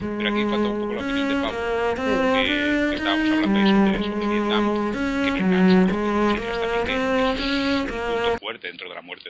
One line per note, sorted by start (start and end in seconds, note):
0.00 0.99 G#3
0.99 1.48 C#4
1.48 1.96 A#3
1.96 2.45 C4
2.46 2.95 D4
2.98 3.44 D#4
3.44 3.93 G3
3.96 4.93 G#3
4.93 5.38 C#4
5.38 5.87 F#3
5.90 6.37 G#3
6.37 6.86 A#3
6.87 7.36 C4
7.38 7.87 C#4
7.89 8.38 A#3